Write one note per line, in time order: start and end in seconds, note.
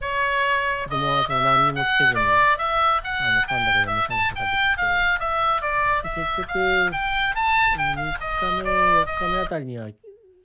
0.01 0.87 C#5
0.90 1.28 D#5
1.28 1.71 E5
1.75 2.15 F#5
2.15 2.58 D5
2.58 3.01 E5
3.04 3.47 F#5
3.47 3.86 G5
3.86 4.08 E5
4.09 4.31 A5
4.35 4.77 G5
4.77 5.19 F5
5.19 5.61 E5
5.61 6.03 D5
6.03 6.46 E5
6.47 6.91 F5
6.92 7.35 G5
7.35 7.77 A5
7.77 7.96 G5
7.96 8.18 F5
8.20 8.63 D#5
8.64 9.05 D5
9.05 9.49 D#5